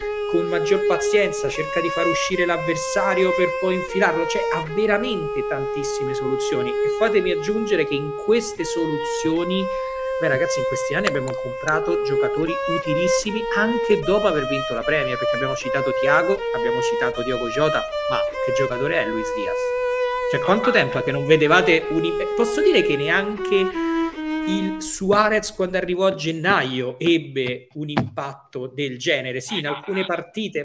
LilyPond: \new Staff \with { instrumentName = "violin" } { \time 4/4 \tempo 4 = 77 gis'2 cis''4 c''4~ | c''4 ais'4 gis'2~ | gis'2. ais'4 | c''2. gis'4 |
cis''8 c''8 ais'4 dis''4 d''4 | c''4 ais'4 dis''4 d''8 c''8 | b'2.~ b'8 a'8 | gis'2 fis'8 e'8 dis'4 | }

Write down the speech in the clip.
con maggior pazienza, cerca di far uscire l'avversario per poi infilarlo, cioè ha veramente tantissime soluzioni. E fatemi aggiungere che in queste soluzioni Beh, ragazzi, in questi anni abbiamo comprato giocatori utilissimi anche dopo aver vinto la Premier, perché abbiamo citato Tiago, abbiamo citato Diogo Jota, ma che giocatore è Luis Diaz? Cioè, quanto tempo è che non vedevate un... Eh, posso dire che neanche il Suarez quando arrivò a gennaio ebbe un impatto del genere, sì, in alcune partite,